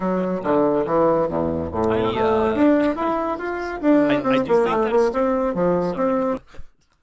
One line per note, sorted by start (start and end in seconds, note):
0.00 0.41 F#3
0.43 0.85 D3
0.85 1.28 E3
1.28 1.70 E2
1.71 2.14 A2
2.14 2.54 A3
2.54 2.95 D4
2.95 3.38 E4
3.38 3.81 F4
3.81 4.22 D4
4.22 4.44 C4
4.47 4.69 A#3
4.69 4.89 A3
4.89 5.11 A#3
5.12 5.54 C4
5.54 5.95 F3
5.95 6.37 C4